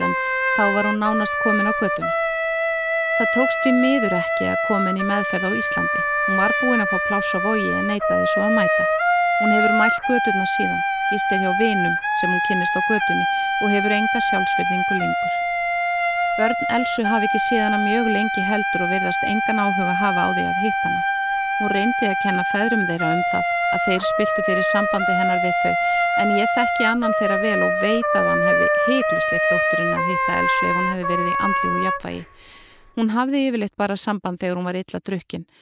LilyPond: \new Staff \with { instrumentName = "trumpet" } { \time 4/4 \tempo 4 = 60 c''4 d''4 e''2~ | e''4 d''2. | dis''4 f''4 g''2 | gis''4 g''2 f''4~ |
f''4 g''2.~ | g''2. f''4 | dis''4 f''2 dis''4 | d''4 dis''4 c''4 cis''4 | }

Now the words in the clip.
en þá var hún nánast komin á göduna. Það tókst fyrir miður ekki að komin í meðferð á Íslandi. Hún var búin að fá pláss á vogi en neytaði svo að mæta. Hún hefur mælt göduna síðan, gistir hjá vinum sem hún kynist á gödunni og hefur enga sjálfsverðingu lengur. Börn Elsu hafi ekki síðan að mjög lengi heldur og verðast engan áhuga hafa á því að hitt hana. Hún reyndi að kenna feðrum þeirra um það að þeir spiltu fyrir sambandi hennar við þau en ég þekki annan þeirra vel og veit að hann hefði heiklusleift dótturinn að hitta Elsu ef hún hefði verið í andlegu jafnvægi. Hún hafði yfirleitt bara samband þegar hún var illa drukkin